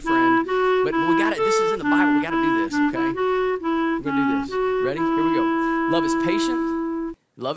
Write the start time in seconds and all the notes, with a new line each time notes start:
0.03 E4
0.45 F#4
0.89 E4
1.34 A4
1.80 D4
2.26 E4
2.69 D4
2.92 E4
3.13 F#4
3.60 E4
4.01 C#4
4.48 F#4
4.92 E4